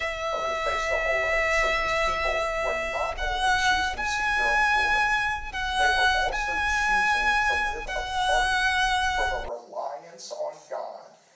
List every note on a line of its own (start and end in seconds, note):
0.00 3.14 E5
3.17 3.96 F#5
3.97 5.52 G#5
5.52 6.31 F#5
6.32 7.87 G#5
7.87 9.44 F#5